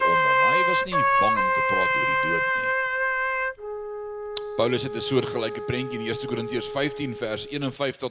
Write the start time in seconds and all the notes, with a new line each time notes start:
0.00 C5
0.92 C#5
1.36 C5
3.56 G#4